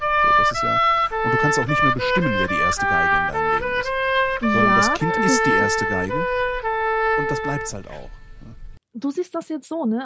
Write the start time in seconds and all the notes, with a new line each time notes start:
0.00 D5
0.54 E5
1.11 A4
1.67 D5
1.98 B4
2.21 C5
2.47 D5
2.76 G4
3.33 A4
3.60 B4
3.84 C5
4.41 D5
4.99 A4
6.08 B4
6.62 A4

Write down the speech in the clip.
So, das ist ja und du kannst auch nicht mehr bestimmen, wer die erste Geige in deinem Leben ist. Sondern ja, das Kind ist die erste Geige und das bleibt's halt auch. Ja. Du siehst das jetzt so, ne?